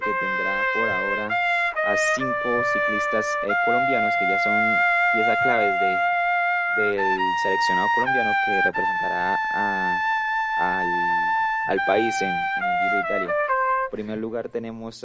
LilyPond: \new Staff \with { instrumentName = "trumpet" } { \time 4/4 \tempo 4 = 138 c''2. f''4 | dis''4 d''2. | f''1~ | f''1 |
a''8 ais''2 g''4. | a''1~ | a''2. g''4~ | g''4 f''4 e''8 d''8 c''4 | }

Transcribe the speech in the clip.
que tendrá por ahora a cinco ciclistas eh, colombianos que ya son piezas claves de, del seleccionado colombiano que representará a, al al país en, en el Giro de Italia. En primer lugar tenemos